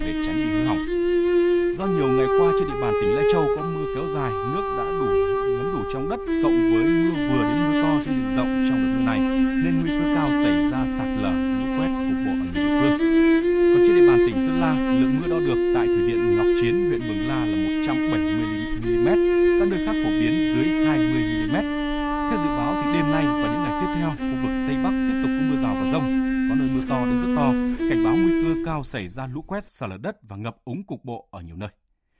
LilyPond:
\new Staff \with { instrumentName = "viola" } { \time 4/4 \tempo 4 = 67 dis'4 f'4 g'4 gis'4 | g'2. e'4 | d'4 c'2 d'4 | c'2 d'8 e'8 f'4 |
c'4 f'2 dis'4~ | dis'4 f'4 dis'2 | d'2. c'4~ | c'2 b4 e'4 | }